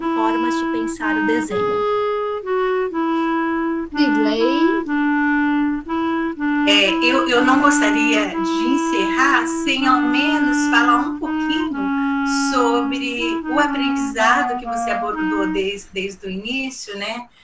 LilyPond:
\new Staff \with { instrumentName = "clarinet" } { \time 4/4 \tempo 4 = 123 e'2 dis'4 gis'4~ | gis'4 fis'4 e'2 | d'4 e'4 d'2 | e'4 d'4 e'4 d'4~ |
d'4 e'2. | d'2. dis'4 | cis'2. e'8 dis'8 | cis'4 b4 ais4 dis'4 | }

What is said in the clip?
Formas de pensar o desenho. Sidley, é, eu, eu não gostaria de encerrar sem ao menos falar um pouquinho sobre o aprendizado que você abordou desde, desde o início, né?